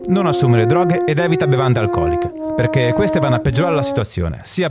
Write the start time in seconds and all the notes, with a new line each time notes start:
0.00 F4
1.15 F#4
1.72 F4
2.29 D#4
3.45 C#4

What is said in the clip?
Non assumere droghe ed evita bevande alcoliche, perché queste vanno a peggiorare la situazione, sia